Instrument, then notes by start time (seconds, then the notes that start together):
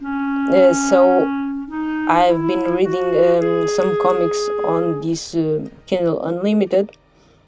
clarinet
0.00 C#4
1.67 D#4
2.24 E4
2.81 F#4
3.37 G#4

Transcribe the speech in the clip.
Uh, so I've been reading um, some comics on this uh, Kindle Unlimited,